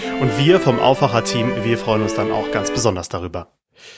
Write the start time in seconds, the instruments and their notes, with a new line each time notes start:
0.00 cello A3, viola C4, violin A4 F5
0.23 cello B3, viola D4
0.43 cello C4, viola E4, violin G4 E5
0.69 viola F#4, violin A4
0.92 cello G3, viola G4, violin B4 D5
1.84 cello A3, violin A4 C#5
1.91 viola E4
2.35 cello B3, viola D4, violin D5
2.60 violin G#4